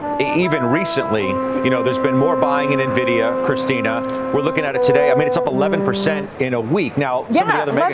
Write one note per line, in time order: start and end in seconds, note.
0.00 0.39 D4
0.40 1.18 E4
1.20 4.71 C4
4.71 5.49 B3
5.49 6.27 G3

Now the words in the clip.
even recently, you know, there's been more buying in Nvidia, Christina. We're looking at it today. I mean, it's up 11% in a week. Now, Yeah, some of the other 11.